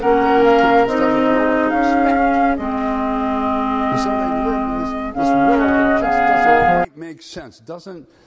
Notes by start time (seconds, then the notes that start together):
0.00 A#3 C#4 A#4 F#5
0.43 F5
0.86 C4 D#4 D#5
1.29 G#4
1.70 C#4 F5
2.15 C#4
2.56 G#3 C4 D#5
5.14 C#3 C#4 F5
5.57 F#4 D#5
6.01 B3 G#4 F5
6.44 D#3
6.67 F3